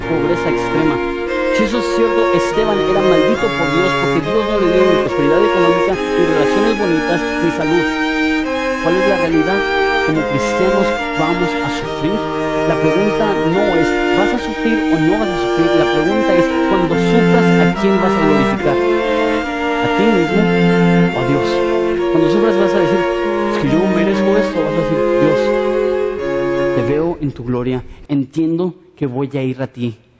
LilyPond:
<<
  \new Staff \with { instrumentName = "violin" } { \time 4/4 \tempo 4 = 71 ais'4. c''8 cis''4 dis''4 | f''4 dis''4 cis''4 gis''4~ | gis''4 g''4 gis''4 g''4 | f''2 dis''2 |
f''4 g''2. | f''4 e''4 f''2~ | f''2 cis''2 | dis''8 cis''8 c''2 cis''4 | }
  \new Staff \with { instrumentName = "violin" } { \time 4/4 f'2 ais'4. c''8 | cis''4 c''4 ais'4 gis'4 | ais'2 c''4 g'4 | c''4 ais'2.~ |
ais'2 d''4 c''8 ais'8 | a'4 ais'4 c''4 ais'4 | a'4 c''4 ais'2~ | ais'4 gis'2. | }
  \new Staff \with { instrumentName = "viola" } { \time 4/4 cis'4. dis'8 f'4 fis'4 | gis'4. fis'8 f'4 dis'4 | ais4 dis'2.~ | dis'4 d'4 g'2 |
f'4 dis'4 f'4 e'4 | c'4 g'4 f'8 dis'8 d'4 | c'4 f'2. | dis'4. f'8 fis'4 f'4 | }
  \new Staff \with { instrumentName = "cello" } { \time 4/4 ais,4 ais2 dis4 | cis4 gis4 ais4 c'4 | d'4 dis'4 c'4 ais4 | gis4 ais4 dis2 |
d'4 dis'4 ais4 c'4 | f4 g4 a4 ais4 | f4 a4 ais4. gis8 | g4 gis2 cis4 | }
>>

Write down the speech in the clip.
pobreza extrema. Si eso es cierto, Esteban era maldito por Dios porque Dios no le dio ni prosperidad económica, ni relaciones bonitas, ni salud. ¿Cuál es la realidad? Como cristianos vamos a sufrir. La pregunta no es, ¿vas a sufrir o no vas a sufrir? La pregunta es, cuando sufras, ¿a quién vas a glorificar? ¿A ti mismo o a Dios? Cuando sufras vas a decir, es que yo no merezco esto, vas a decir, Dios, te veo en tu gloria, entiendo que voy a ir a ti,